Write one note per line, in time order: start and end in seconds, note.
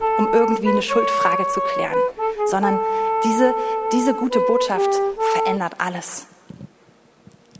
0.00 0.62 A4
0.63 0.84 B4
0.87 1.89 C#5
1.89 2.11 B4
2.16 2.34 A4
2.34 2.56 G#4
2.60 4.28 A4
4.28 4.71 B4
4.71 5.14 G4
5.15 5.57 A4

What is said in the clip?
um irgendwie eine Schuldfrage zu klären, sondern diese, diese gute Botschaft verändert alles.